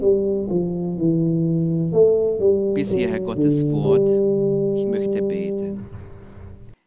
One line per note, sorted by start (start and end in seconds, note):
0.00 0.48 G3
0.49 0.97 F3
0.97 1.92 E3
1.92 2.39 A3
2.39 2.87 G3
2.89 3.35 F#3
3.35 3.82 D3
3.83 5.73 G3